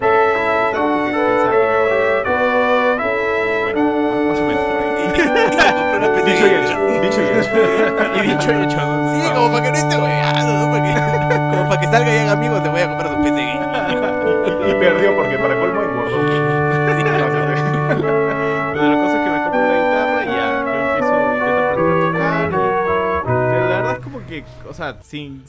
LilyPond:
<<
  \new Staff \with { instrumentName = "trumpet" } { \time 4/4 \tempo 4 = 80 e''4 fis''4 e''4 d''4 | e''4 fis''2 g''4 | fis''4 e''2 fis''4~ | fis''1~ |
fis''2.~ fis''8 e''8~ | e''4 d''2. | e''4 fis''4 g''4 fis''8 e''8 | d''4 cis''8 d''16 e''16 cis''4 b'4 | }
  \new Staff \with { instrumentName = "horn" } { \time 4/4 a'4. b'8 cis''4 b'4 | a'2. b'4 | fis'4 b'4 a'2~ | a'1~ |
a'2~ a'8 b'4.~ | b'8 a'2.~ a'8~ | a'2 b'4 cis''4~ | cis''8 b'4 ais'16 gis'16 ais'4 fis'4 | }
  \new Staff \with { instrumentName = "trombone" } { \time 4/4 a'8 e'8 fis'8 a'4 g'8 fis'4 | e'4 d'2.~ | d'2 cis'4 d'4~ | d'1~ |
d'1~ | d'8 cis'4 fis'2~ fis'8 | cis'4 d'2 cis'4 | d'8 fis'8 g'8 cis'8 fis'8 e'8 dis'4 | }
  \new Staff \with { instrumentName = "tuba" } { \time 4/4 cis'4 d'4 a4 b4 | cis'4 d'4 cis'4 b4 | a4 g4 a4 d4~ | d1~ |
d4. d'8 cis'8 b8 a8 g8~ | g8 a4 d2~ d8 | a4 d'4 b4 ais4 | b4 e4 fis4 b,4 | }
>>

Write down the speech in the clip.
quería comprarme la guitarra porque pensaba que me iba a volver un vago. Y bueno, más, más o menos por ahí. y, y compró una PC dicho y hecho. Dicho y hecho. y dicho y hecho, ¿no? sí, como para que no esté huevado, ¿no? Para que, como para que salga y haga amigos, le voy a comprar su PC y, y, perdió porque para colmo engordó, pues, ¿no? Sí, bueno, la cosa es que me compro la guitarra y ya, yo empiezo, intento aprender a tocar y... Pero la verdad es como que, o sea, sin,